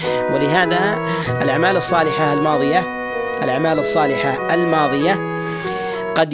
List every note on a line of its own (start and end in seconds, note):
0.00 0.61 B3
0.00 0.62 D#4
0.00 0.62 F#4
0.00 0.89 B4
0.61 1.24 E3
0.61 1.24 E4
0.61 0.93 G#4
0.89 1.24 A#4
0.89 1.21 C#5
1.24 1.87 B2
1.24 3.73 F#4
1.24 1.87 B4
1.24 1.88 D#5
1.87 2.50 F#3
1.87 2.49 A#4
1.87 2.50 C#5
2.49 3.12 B3
2.49 5.61 B4
2.49 3.74 D#5
3.12 3.74 A#3
3.73 4.38 G#3
3.73 4.36 E4
3.73 4.36 E5
4.36 4.99 F#3
4.36 4.99 F#4
4.36 4.99 D#5
4.99 5.61 E3
4.99 5.63 G#4
4.99 6.23 C#5
5.62 6.23 F#3
5.62 5.93 F#4
5.62 6.23 A#4
5.93 6.23 E4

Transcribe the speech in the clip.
ولهذا الأعمال الصالحة الماضية الأعمال الصالحة الماضية قد